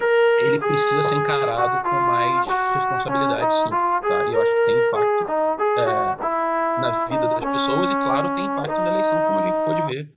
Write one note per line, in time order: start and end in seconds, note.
0.00 0.60 A#4
0.61 1.54 G#4
1.57 1.84 F#4
1.84 2.46 F4
2.49 3.07 F#4
3.07 3.38 C#4
3.40 3.71 D#4
3.71 4.02 F4
4.03 4.33 G#4
4.33 4.94 A#4
4.94 5.25 G#4
5.27 5.58 D#4
5.58 5.86 G#4
5.86 6.17 F#4
6.22 7.10 E4
7.10 7.41 D#4
7.43 8.67 C#4
8.67 9.91 D#4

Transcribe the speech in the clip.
ele precisa ser encarado com mais responsabilidade, sim. Tá? E eu acho que tem impacto é, na vida das pessoas e, claro, tem impacto na eleição, como a gente pôde ver